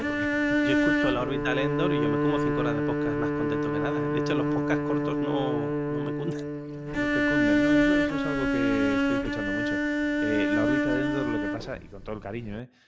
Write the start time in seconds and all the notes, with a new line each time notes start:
0.00 D4
1.19 D3
6.94 D4
8.09 C#4
9.25 D4